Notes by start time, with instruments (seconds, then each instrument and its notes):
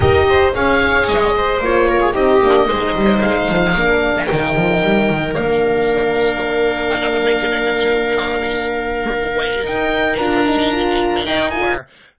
0.00 double bass D#4, horn G4, viola A#4, oboe D#5
0.29 viola C5
0.53 double bass C#4, horn G#4, viola C#5, oboe F5
1.07 double bass G#3, oboe D#5
1.35 viola C5
1.60 double bass A#3, horn F4, oboe C#5
1.88 viola A#4
2.00 viola G#4
2.12 double bass C4, horn D#4, viola G4, oboe D#5
2.42 double bass A#3, horn D4
2.67 double bass G#3, horn D#4, viola C5
2.95 double bass G3
3.20 double bass G#3, oboe F5
3.49 double bass F3
3.74 double bass A#3, horn D4, viola A#4
4.26 double bass D#3, horn D#4, oboe G5
4.55 double bass F3
4.82 double bass G3
5.09 double bass D#3
5.35 double bass A#3, horn D4, oboe F5
9.63 double bass D#4, horn D#4, oboe G5
10.17 double bass D4, horn F4, oboe A#5
10.46 horn D#4
10.71 horn F4
11.24 horn D#4, double bass D#4, oboe G5
11.50 horn F4, oboe G#5